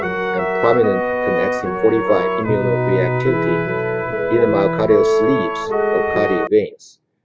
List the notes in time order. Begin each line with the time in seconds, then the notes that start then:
0.00 F#3 F#4 A#4 F#5
0.38 E5
0.80 B3 B4 D#5
1.63 F#3 A#4 C#5
2.06 E4
2.44 B2 D#4 F#4 B4
3.24 E3 E4 G#4
3.64 F#3 A4
4.08 G#3 B4
4.44 E3
4.87 A3 A4 C#5
5.68 G#3 F#4 D#5
6.13 F#3